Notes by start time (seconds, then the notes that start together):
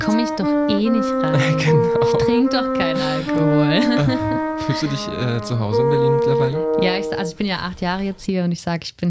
0.00 D#4
0.40 D4
0.83 C4
1.64 A#3
2.43 C4
3.24 D4
4.05 D#4
4.84 G#3
5.70 A#3
6.50 D#3